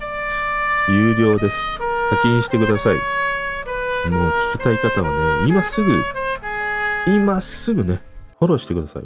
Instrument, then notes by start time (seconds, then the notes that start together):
oboe
0.00 D5
1.36 D#5
1.79 A#4
2.50 C5
2.73 C#5
3.65 B4
4.10 A#4
4.59 C5
5.02 A#4
5.49 G#4
5.71 C#5
6.14 C5
6.42 G#4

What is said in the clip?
有料です。課金してください。もう聞きたい方はね、今すぐ、今すぐね、フォローしてください。